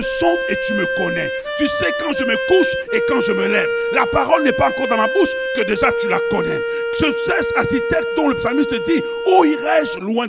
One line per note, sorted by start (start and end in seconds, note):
0.01 1.44 C5
1.44 2.12 D5
2.12 2.84 C5
2.87 4.28 A#4
4.28 5.71 C5
5.72 10.00 A#4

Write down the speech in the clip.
sondes et tu me connais. Tu sais quand je me couche et quand je me lève. La parole n'est pas encore dans ma bouche que déjà tu la connais. Ce sage architecte dont le psalmiste dit, où irai-je loin